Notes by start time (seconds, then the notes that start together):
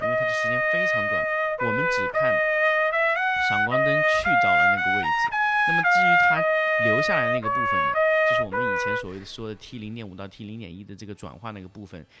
0.00 D#5
1.58 B4
2.13 D#5
2.92 E5
3.15 F#5
3.70 D#5
4.24 F5
4.76 F#5
5.03 A#5
5.31 G#5
5.83 F5
6.35 D#5
7.42 C#5
7.94 D#5
8.52 B4